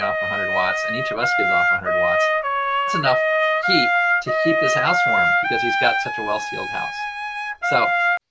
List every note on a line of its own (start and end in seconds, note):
0.00 1.19 D#5
1.21 1.82 F5
1.84 2.42 D#5
2.42 3.03 C#5
3.03 3.62 D#5
3.62 4.23 F5
4.26 4.86 D#5
4.86 5.44 F5
5.44 6.04 G5
6.04 7.55 G#5
7.61 8.17 F5